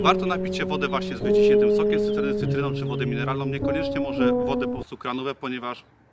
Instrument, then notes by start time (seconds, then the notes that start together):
tuba
0.00 F#3
1.22 G#3
2.41 C#3
3.61 C#4
4.18 B3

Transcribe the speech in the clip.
Warto napić się wodę właśnie z wyciśniętym sokiem z cytryny, cytryną czy wodę mineralną. Niekoniecznie może wodę po prostu kranowe, ponieważ